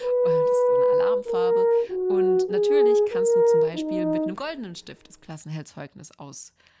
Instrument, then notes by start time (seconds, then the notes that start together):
horn
0.00 B4
1.25 A#4
1.89 F#4
2.48 G#4
3.11 A#4
3.73 D#4